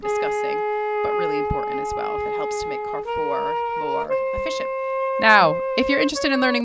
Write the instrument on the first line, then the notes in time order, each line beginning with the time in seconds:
saxophone
0.01 G#4
3.04 A#4
4.07 C5
6.12 C#5